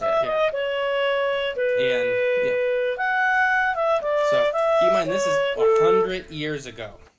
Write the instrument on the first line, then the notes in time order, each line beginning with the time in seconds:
clarinet
0.00 E5
0.24 D#5
0.52 C#5
1.56 B4
2.97 F#5
3.75 E5
4.01 D5
4.52 E5
5.05 C#5
5.57 A4